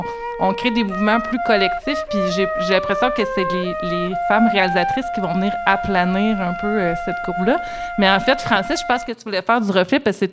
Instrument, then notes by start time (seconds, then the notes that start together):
flute
0.01 A#4
0.88 D#5
1.35 F5
1.83 D#5
2.07 D5
2.29 D#5
2.73 D5
3.19 C5
3.63 D#5
4.10 F5
4.53 G5
5.00 F5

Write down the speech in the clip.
on, crée des mouvements plus collectifs. Puis j'ai j'ai l'impression que c'est les, les femmes réalisatrices qui vont venir aplanir un peu euh, cette courbe-là. Mais en fait, Francis, je pense que tu voulais faire du reflet parce que c'est